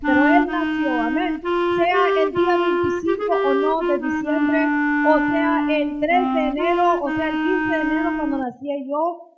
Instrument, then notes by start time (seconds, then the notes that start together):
clarinet
0.02 D4
0.46 D#4
1.41 F4
1.90 G4
2.31 F4
3.05 G4
3.17 G#4
3.29 G4
3.77 F4
3.99 D#4
4.22 D4
6.08 C4
6.55 F4
7.03 D#4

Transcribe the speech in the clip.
Pero Él nació, amén sea el día 25 o no de diciembre, o sea el 3 de enero, o sea el 15 de enero cuando nací yo,